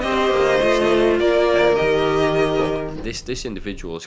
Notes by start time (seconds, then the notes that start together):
0.00 C4 G4 C5 D#5
0.30 A#3
0.61 A3 F4
1.19 A#3 A#4 D5
1.75 D#3 G4 D#5